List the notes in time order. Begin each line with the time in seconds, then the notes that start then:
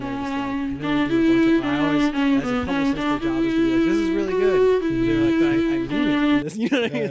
0.00 C#4
0.82 D4
1.09 E4
1.62 D4
2.13 C#4
2.43 B3
2.67 C#4
2.96 D4
3.20 E4
4.28 F#4
4.80 E4
5.90 D4